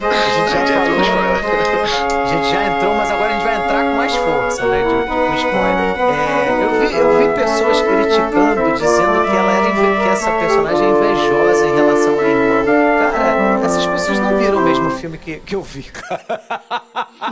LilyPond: <<
  \new Staff \with { instrumentName = "trumpet" } { \time 4/4 \tempo 4 = 128 dis''1 | f''1~ | f''4.~ f''16 fis''2~ fis''16~ | fis''2~ fis''8. e''4~ e''16~ |
e''4.~ e''16 f''8 e''8 d''4 e''16~ | e''2~ e''8. d''4~ d''16~ | d''2 e''4 f''4 | e''4 d''2 c''4 | }
  \new Staff \with { instrumentName = "viola" } { \time 4/4 c''4 cis''2 c''4 | cis''1~ | cis''2~ cis''8. b'4~ b'16~ | b'16 ais'8 b'4. a'8 gis'4 a'16~ |
a'2~ a'8. d''4~ d''16~ | d''4.~ d''16 cis''4 a'4~ a'16~ | a'1~ | a'2 g'2 | }
  \new Staff \with { instrumentName = "saxophone" } { \time 4/4 gis'2 ais'4 gis'4~ | gis'1~ | gis'4.~ gis'16 fis'8 e'8 dis'4 cis'16~ | cis'8. b8 cis'8 dis'4 b4 cis'16~ |
cis'16 d'8 e'8 cis'8 d'8 e'8 f'4 ais'16~ | ais'8. g'8 ais'8 a'8 g'8 f'4~ f'16~ | f'2 e'4 d'4 | c'2 b4 e'4 | }
  \new Staff \with { instrumentName = "bassoon" } { \time 4/4 gis4 cis'4 fis4 gis4 | cis2.~ cis8. cis'16~ | cis'8. b4 ais4 b4 fis16~ | fis8. b4 b,4 e4 a16~ |
a16 b8 cis'8 a8 d'8 c'8 ais8 a8 g16~ | g4.~ g16 a4 d4~ d16~ | d4 d'4 cis'4 d'4 | a8 g8 f4 g4 c4 | }
>>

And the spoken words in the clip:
A gente já, falou. a gente já entrou, mas agora a gente vai entrar com mais força, né? De, de com spoiler. É, eu, vi, eu vi pessoas criticando, dizendo que ela era que essa pessoa personagem invejosa em relação ao irmão. Cara, essas pessoas não viram o mesmo filme que, que eu vi, cara.